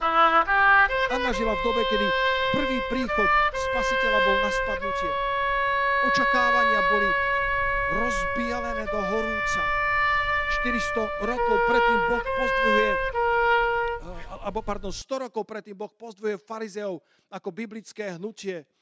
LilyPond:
\new Staff \with { instrumentName = "oboe" } { \time 4/4 \tempo 4 = 137 e'4 g'4 c''8 b'8 c''4~ | c''2. d''4 | c''2. cis''4~ | cis''1~ |
cis''1~ | cis''16 d''2.~ d''8.~ | d''2 ais'2 | c''2 ais'2 | }